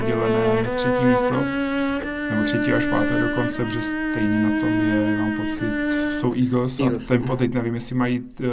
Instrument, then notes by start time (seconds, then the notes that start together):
cello
0.00 A3
0.64 B3
1.33 C#4
2.03 D4
3.53 D#4
5.58 D4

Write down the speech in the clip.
dělené třetí místo nebo třetí až páté dokonce, protože stejně na tom je, mám pocit, jsou Eagles, Eagles. a tempo teď nevím, jestli mají uh,